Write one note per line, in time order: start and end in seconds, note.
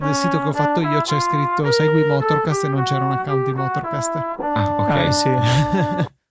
0.01 0.54 C#4
0.54 0.81 D4
0.83 1.08 E4
1.08 1.63 F4
1.64 2.19 A#4
2.20 2.47 A4
2.49 2.77 G4
2.77 3.28 F#4
3.28 3.55 G4
3.57 3.83 F#4
3.83 4.38 E4
4.41 6.06 D4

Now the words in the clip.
del sito che ho fatto io c'è scritto segui Motorcast e non c'era un account di Motorcast. Ah, ok. Ah, sì.